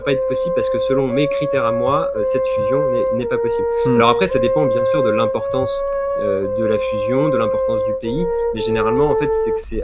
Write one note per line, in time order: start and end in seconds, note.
0.00 1.07 C5
1.07 2.14 C#5
2.14 3.21 C5
3.21 4.28 A#4
4.28 5.33 C5
5.33 6.40 C#5
6.41 8.02 C5
8.03 8.55 A#4
8.55 9.62 A4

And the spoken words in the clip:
pas être possible parce que selon mes critères à moi, euh, cette fusion n'est pas possible. Hmm. Alors après, ça dépend bien sûr de l'importance euh, de la fusion, de l'importance du pays, mais généralement, en fait, c'est que c'est